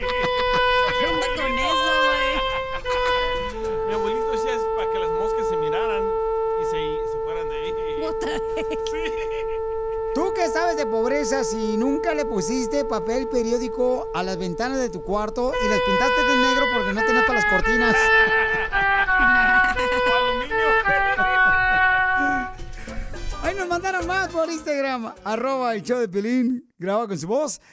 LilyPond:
\new Staff \with { instrumentName = "oboe" } { \time 4/4 \tempo 4 = 85 b'2 c''2 | b'4 a'2.~ | a'1~ | a'1~ |
a'1~ | a'2 b'2 | a'8 gis'8 a'4. g'8 fis'4 | b'4 a'8 g'8 fis'2 | }